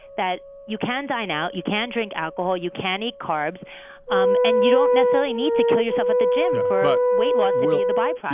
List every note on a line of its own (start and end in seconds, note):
0.00 4.07 C#5
4.07 5.25 B4
5.26 5.84 A#4
5.88 8.21 B4